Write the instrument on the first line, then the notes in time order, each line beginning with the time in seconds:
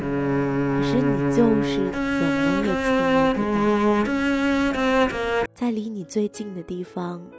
cello
0.00 C#3
1.93 C#4
2.65 C4
3.35 G#3
4.06 C#4
4.74 C4
5.10 A#3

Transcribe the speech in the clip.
可是你就是怎么也触摸不到，在离你最近的地方，